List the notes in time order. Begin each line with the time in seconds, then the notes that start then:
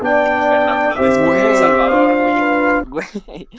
0.00 B3 D4 D5 G5
0.95 C4 G4 C5 E5
1.88 D4 F4 F5
2.37 B4